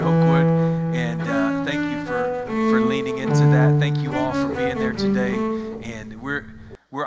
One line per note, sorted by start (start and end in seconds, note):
0.00 1.23 E3
1.26 1.67 C#4
1.67 2.06 D4
2.06 2.47 B3
2.48 3.28 A3
3.28 4.10 D3
4.11 4.29 D4
4.29 4.50 C#4
4.54 4.74 B3
4.74 4.95 A3
4.95 5.31 G3
5.31 5.72 A3